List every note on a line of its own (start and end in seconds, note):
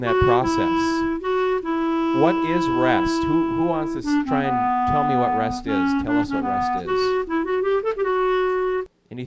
0.04 0.40 F#4
0.40 1.20 E4
1.20 1.61 F#4
1.62 4.03 E4
4.03 4.23 D4
4.24 4.41 C4
4.41 5.62 B3
5.64 6.04 C#4
6.04 6.24 D4
6.27 6.41 C#4
6.41 6.81 B3
6.84 7.24 F#4
7.26 7.44 E4
7.44 7.61 F#4
7.61 7.82 G4
7.82 7.93 A4
7.96 8.03 G4
8.03 8.83 F#4